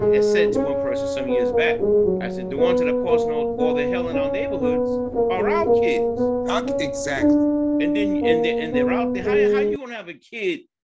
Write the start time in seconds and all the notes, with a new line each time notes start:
0.00 G#3
0.54 C#4
1.28 B3
1.52 A#3
1.81 G#3
2.04 F#3
2.57 B3
3.07 A#3
3.57 B3
4.12 C#4
4.60 B3
5.15 A#3
5.37 G#3
5.65 A#3
6.17 B3
6.65 C#4
7.20 D4
8.21 A#3
8.72 B3
9.23 G#3